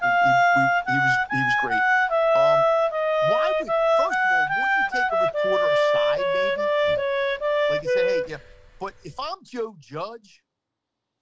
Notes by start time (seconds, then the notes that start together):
0.00 F5
0.84 F#5
1.28 G#5
1.68 F#5
2.09 E5
2.90 D#5
3.67 E5
4.09 F#5
4.48 G5
4.90 F#5
5.09 E5
5.33 D5
6.16 C#5
6.57 D5
6.96 C#5
7.39 D5
7.84 B4